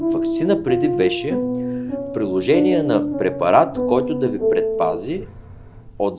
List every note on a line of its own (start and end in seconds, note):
0.00 0.62 E4
0.67 1.29 F4
1.29 1.89 B3
1.89 2.51 C#4
2.51 3.11 D4
3.11 3.74 C#4
3.75 4.38 B3
4.39 5.02 A3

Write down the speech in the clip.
вакцина преди беше приложение на препарат, който да ви предпази от